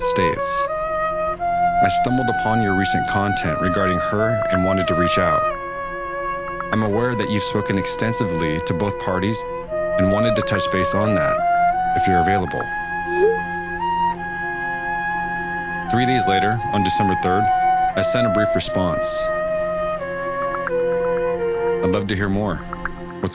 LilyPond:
\new Staff \with { instrumentName = "flute" } { \time 4/4 \tempo 4 = 87 b'8 cis''8 dis''4 f''4 fis''4~ | fis''4 dis''4 e''4 dis''4 | cis''2 b'2~ | b'2 dis''4 cis''4 |
dis''8 f''8 fis''4 gis''2 | ais''8 gis''2~ gis''8 fis''4 | gis''4 fis''4 e''4 dis''4~ | dis''4 cis''4 b'4 ais'4 | }